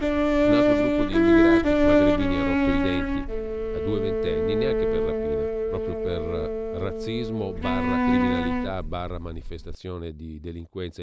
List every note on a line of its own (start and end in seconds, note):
0.00 1.09 D4
1.13 1.64 E4
1.64 2.18 D4
2.18 3.27 C#4
3.27 7.61 A3
7.61 8.70 B3